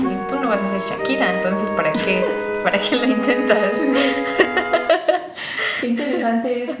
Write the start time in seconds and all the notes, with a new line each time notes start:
0.00 F#3 F#4 A#4 C#5
0.51 E4
0.97 G3 D#4 D#5
1.49 C#5
1.94 G#3 B4
2.44 G#4
2.92 G#4 B4 D#5
3.92 C#4 F5
4.41 B3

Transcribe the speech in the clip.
si tú no vas a ser Shakira, entonces ¿para qué, ¿para qué lo intentas? Qué interesante eso.